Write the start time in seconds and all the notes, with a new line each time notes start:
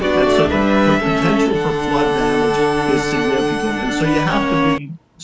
0.00 B3 D4 F#4 D5
0.25 A3
0.49 G3 B4 E5
0.99 A3 C#4 A4
1.51 D3 D4 F#5
3.77 D4
4.03 B4
4.29 A#3 C#4 C#5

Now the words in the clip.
And so the p- potential for flood damage is significant. And so you have to be